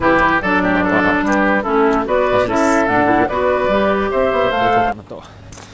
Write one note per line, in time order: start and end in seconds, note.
0.00 0.41 E3
0.00 0.39 E4
0.00 0.41 G4
0.00 0.41 B4
0.41 1.22 F#3
0.41 1.64 D4
0.41 0.62 A4
0.41 1.24 D5
0.63 0.83 G4
0.83 1.25 A4
1.22 1.63 G3
1.22 1.63 G4
1.22 1.62 B4
1.62 2.06 A3
1.62 2.05 C#4
1.62 2.04 E4
1.62 2.03 A4
2.05 2.47 B3
2.05 2.46 F#4
2.05 2.48 B4
2.05 2.49 D5
2.47 2.88 C#4
2.47 2.88 E4
2.47 3.29 A4
2.47 2.87 E5
2.87 3.29 D4
2.87 3.05 D4
2.87 3.28 F#5
3.05 3.25 E4
3.28 3.68 B3
3.28 3.70 F#4
3.28 4.10 B4
3.28 4.10 D5
3.68 4.09 G3
3.68 4.52 G4
4.10 4.32 C4
4.10 4.92 C5
4.10 4.51 E5
4.32 4.50 B3
4.50 4.91 A3
4.50 4.92 A4
4.50 4.92 F5